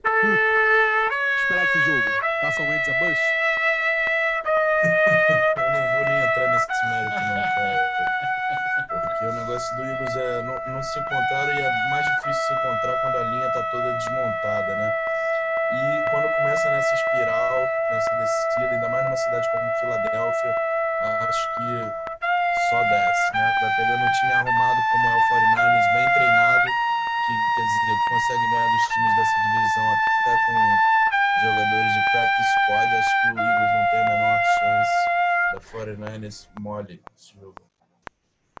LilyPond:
\new Staff \with { instrumentName = "trumpet" } { \time 4/4 \tempo 4 = 54 a'4 cis''4 e''2 | dis''4 e''4 fis''2 | e''2 fis''4 e''4~ | e''1~ |
e''1 | f''4 g''4 a''4 f''4 | ais''2 a''2 | g''2 f''2 | }